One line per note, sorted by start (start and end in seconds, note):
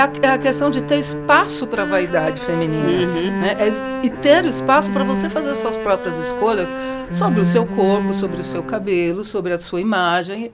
0.00 1.75 D3
1.75 2.05 D4
2.08 2.37 C4
2.37 2.66 B3
2.66 2.95 A3
2.96 3.23 B3
3.23 3.51 G3
3.51 4.10 C4
4.15 4.74 C3
4.74 5.30 G3
5.30 5.89 A3
5.89 6.47 B3
6.47 7.06 C4
7.09 7.66 F3
7.66 8.24 G3
8.24 8.82 C3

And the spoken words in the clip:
a, é a questão de ter espaço para a vaidade feminina. Uhum. Né? É, e ter espaço para você fazer suas próprias escolhas sobre o seu corpo, sobre o seu cabelo, sobre a sua imagem